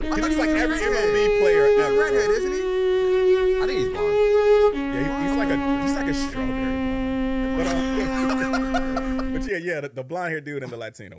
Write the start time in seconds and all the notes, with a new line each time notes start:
0.02 D#4
0.80 G#4
2.35 F#4
3.95 G#4
4.73 C#4
6.33 C4